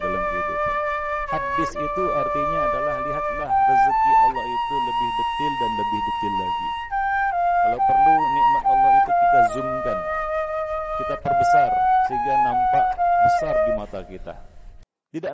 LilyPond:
\new Staff \with { instrumentName = "flute" } { \time 4/4 \tempo 4 = 139 d''2. cis''4 | d''1 | g''4 a''4 ais''2~ | ais''1 |
g''4 f''4 g''4 ais''4 | g''4 f''4 dis''2~ | dis''2 f''4 fis''4 | gis''4 fis''4 f''4 dis''4 | }